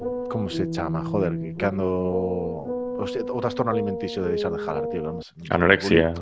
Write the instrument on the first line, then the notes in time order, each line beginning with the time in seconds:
tuba
0.00 B3
0.50 E3
1.58 F#3
2.09 A#3
2.64 B3
3.69 A#3
4.21 G#3
4.72 A#3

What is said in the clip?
como se chama? Joder, que cando o, se- o trastorno alimenticio de deixar de jalar, tío. me- Anorexia.